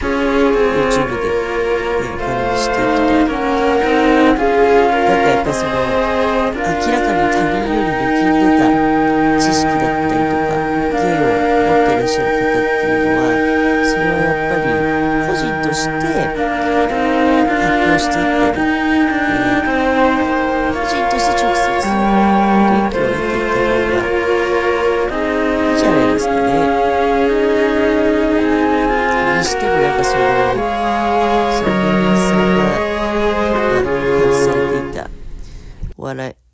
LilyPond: <<
  \new Staff \with { instrumentName = "flute" } { \time 4/4 \tempo 4 = 55 cis''2 f''4 fis''4 | f''4 dis''4 f''4 g''4~ | g''2 f''4 g''4~ | g''2. f''4~ |
f''4 g''2 f''4 | g''4 c''4 cis''4 dis''4 | f''4 dis''4 gis''4 fis''4 | f''4 dis''2 cis''4 | }
  \new Staff \with { instrumentName = "viola" } { \time 4/4 gis'4 ais'4 c''4 ais'4 | gis'8 ais'8 c''4 ais'2~ | ais'1~ | ais'1~ |
ais'2 c''4 cis''4~ | cis''4 c''4 ais'4 gis'4~ | gis'2. ais'8 c''8 | cis''2~ cis''8 c''8 gis'4 | }
  \new Staff \with { instrumentName = "cello" } { \time 4/4 f'2~ f'8 dis'8 cis'8 dis'8 | f'4 gis'4 f'4 dis'4~ | dis'2 d'4 dis'4~ | dis'2. d'8 dis'8 |
f'8 d'8 dis'2 f'4 | ais4 f'2 dis'4 | cis'4 dis'4. f'8 fis'4 | gis'4 ais'4 gis'8. fis'16 f'4 | }
  \new Staff \with { instrumentName = "cello" } { \time 4/4 cis'8 c'8 ais4 a4 ais8 c'8 | cis'4 c'4 d'4 dis'4 | dis2 ais4 dis'4~ | dis'4 dis2 ais8 c'8 |
d'8 ais8 dis'8 d'8 c'8 ais4. | g4 a4 ais4 c'4 | cis'2 c'4 ais4 | gis4 fis4 gis4 cis4 | }
>>